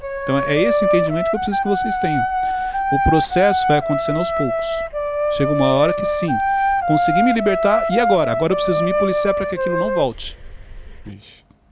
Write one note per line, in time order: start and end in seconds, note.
0.00 0.54 C#5
0.54 1.08 D5
1.09 1.34 E5
1.34 1.48 F#5
1.51 1.63 G5
1.63 2.71 F#5
2.71 3.26 G5
3.29 3.80 F#5
3.80 4.89 E5
4.92 6.27 D5
6.27 6.81 G5
6.81 7.36 F5
7.36 7.90 E5
7.90 8.17 F5
8.18 8.45 E5
8.48 9.55 D5
9.55 10.09 C5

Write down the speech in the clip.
Então, é esse entendimento que eu preciso que vocês tenham. O processo vai acontecendo aos poucos. Chega uma hora que sim, consegui me libertar e agora? Agora eu preciso me policiar para que aquilo não volte. Ixi.